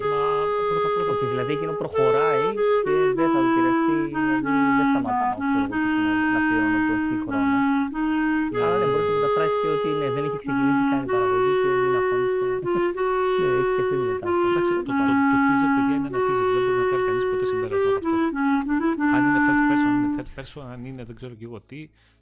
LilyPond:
\new Staff \with { instrumentName = "clarinet" } { \time 4/4 \tempo 4 = 95 gis'2. a'4 | gis'8 fis'8 e'4. dis'8 cis'4 | b8 cis'8 dis'2~ dis'8 cis'8~ | cis'8 dis'4 gis'2~ gis'8~ |
gis'8 cis'4 fis'2~ fis'8 | f'8 fis'2 f'4 cis'8~ | cis'4. fis'2~ fis'8 | g'8 e'8 cis'8 d'16 e'16 d'2 | }